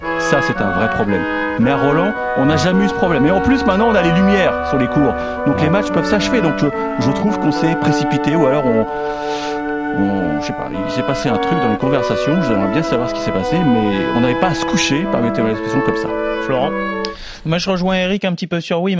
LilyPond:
<<
  \new Staff \with { instrumentName = "flute" } { \time 4/4 \tempo 4 = 112 cis''2 b'4 cis''4 | dis''4 fis''2 d''4~ | d''2.~ d''8 e''8~ | e''4. fis''2 e''8~ |
e''8 fis''2.~ fis''8 | e''4 fis''4 d''4 e''4~ | e''4 fis''4 gis''2 | e''4 cis''4 d''8 cis''8 b'8 a'8 | }
  \new Staff \with { instrumentName = "oboe" } { \time 4/4 gis'4 fis'4 gis'4 fis'4~ | fis'1~ | fis'2. a'8 b'8~ | b'8 a'2.~ a'8~ |
a'1 | b'4 cis''4 b'4. a'8 | b'1~ | b'4 a'4 b'4 cis''4 | }
  \new Staff \with { instrumentName = "clarinet" } { \time 4/4 e'4 ais4 dis'4 cis'4 | b4 cis'8 b8 cis'4 b4~ | b2~ b8 d'4.~ | d'8 cis'4 d'2~ d'8 |
cis'8 d'2.~ d'8~ | d'4 cis'4 fis'4 e'4~ | e'4 dis'4 e'2~ | e'1 | }
  \new Staff \with { instrumentName = "bassoon" } { \time 4/4 e4 fis4 gis4 ais4 | b4 ais2 b4~ | b4 b,4 b4 fis8 g8~ | g8 a8 g8 fis8 e8 d4 a8~ |
a8 d2~ d8 d'4 | gis4 ais4 b4 cis'4 | gis4 b4 e2 | g4 a2 g4 | }
>>